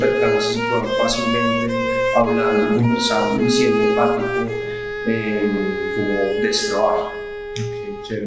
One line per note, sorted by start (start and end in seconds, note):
0.00 0.55 G#4
0.55 0.83 A#4
0.85 1.12 C5
1.12 1.67 C#5
1.67 2.23 C5
2.24 2.80 G#4
2.82 3.38 A#4
3.38 4.19 G#4
4.19 4.47 G4
4.47 8.12 G#4